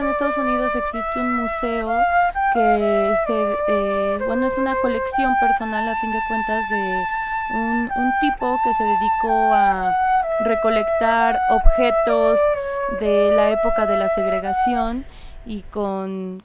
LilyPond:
\new Staff \with { instrumentName = "flute" } { \time 4/4 \tempo 4 = 129 d''2 e''2 | f''4 g''8 f''8 e''4 d''4~ | d''4 c''2 g''4 | a''1~ |
a''4 g''4 a''2 | g''4 fis''4 e''2 | fis''4 e''4 d''4 cis''4 | d''4 e''2 fis''4 | }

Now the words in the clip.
en Estados Unidos existe un museo que se, eh, bueno, es una colección personal a fin de cuentas de un, un tipo que se dedicó a recolectar objetos de la época de la segregación y con